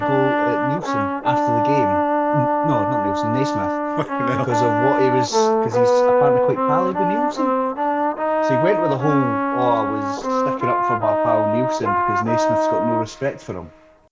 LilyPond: \new Staff \with { instrumentName = "trombone" } { \time 4/4 \tempo 4 = 147 d'2 cis'4 d'4~ | d'1~ | d'2 cis'4 d'4~ | d'4 a4 b2 |
c'4 d'4 c'4 d'4 | dis'2 cis'2~ | cis'4 c'4 f'4 dis'4~ | dis'4 f'4 dis'2 | }